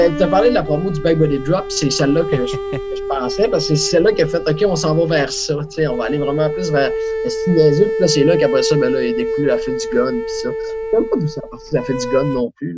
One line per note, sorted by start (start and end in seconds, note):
0.00 0.63 D4
0.63 5.85 G4
5.86 11.73 A4
11.75 12.40 B4